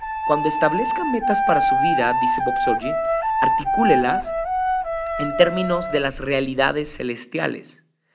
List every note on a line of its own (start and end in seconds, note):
0.00 1.20 A5
1.20 1.99 G5
1.99 2.39 A5
2.39 2.79 G5
2.81 3.21 E5
3.21 3.62 A5
3.64 4.02 G5
4.02 4.22 F#5
4.24 4.44 E5
4.44 4.84 F#5
4.84 6.05 E5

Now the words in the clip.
cuando establezcan metas para su vida, dice Bob Sorgi, articúlelas en términos de las realidades celestiales.